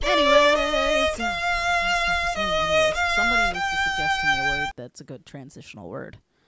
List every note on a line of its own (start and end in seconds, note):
0.02 0.55 D5
0.55 1.14 D#5
1.19 2.35 F5
2.35 2.94 D#5
2.94 3.53 F5
3.54 4.71 G5